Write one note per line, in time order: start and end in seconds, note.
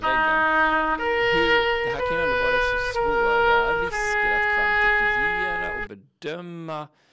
0.02 0.98 D#4
0.98 1.96 A#4
1.98 2.94 B4
2.94 3.91 A#4
3.91 5.87 G#4